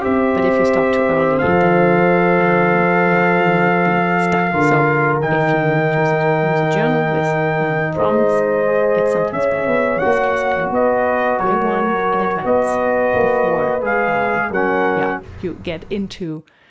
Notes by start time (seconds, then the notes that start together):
0.00 C4 G4 C5 E5
1.38 F3 A4 F5
4.51 D3 F4 A#4
5.20 D#3 D#4 G5
7.94 G#3 C5 D#5
8.66 G#4
9.32 C#4 C#5 E5
9.66 B3
9.98 A#3 F#4 F#5
10.71 B3 B4 D#5
11.39 F#3 A#4 C#5
12.43 B3 B4 D#5
13.13 A#3
13.81 G#3 G#4 F5
14.50 F#3 C#4 A#4 F#5